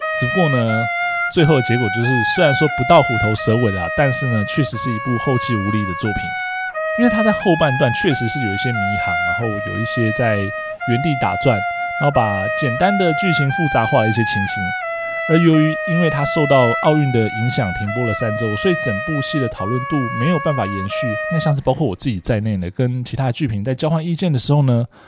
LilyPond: \new Staff \with { instrumentName = "trumpet" } { \time 4/4 \tempo 4 = 89 dis''4 f''4 fis''4 gis''8 fis''8 | f''4 dis''2 cis''4~ | cis''4 fis''4 dis''4 gis''4 | fis''4 f''4 dis''2 |
f''2 dis''4 f''4 | g''4 gis''8 fis''8 e''4 dis''4 | e''4 fis''4. e''8 dis''4~ | dis''4 cis''2 dis''4 | }